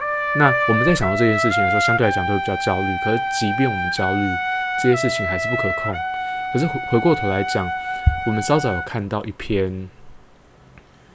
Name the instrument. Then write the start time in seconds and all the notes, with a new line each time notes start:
trumpet
0.00 D5
1.01 E5
1.49 F5
2.01 G5
3.97 F#5
4.93 E5
5.93 F#5